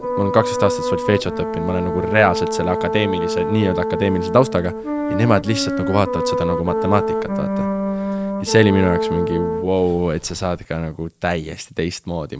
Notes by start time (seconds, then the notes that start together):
0.00 B3
1.24 A3
4.83 D4
5.43 C#4
6.02 B3
6.63 A3
7.27 G3
8.45 A3